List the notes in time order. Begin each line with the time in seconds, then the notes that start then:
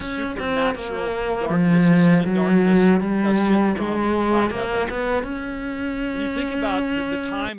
0.00 C#4
0.39 C4
0.75 A#3
1.49 F3
2.25 F#3
3.00 G3
3.78 G#3
4.50 A#3
4.90 B3
5.23 C#4